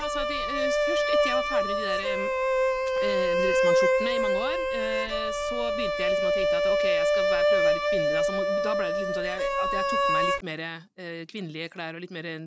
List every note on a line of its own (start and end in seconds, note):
0.00 2.02 D5
2.02 5.08 C5
5.09 9.38 D5
9.38 10.40 C#5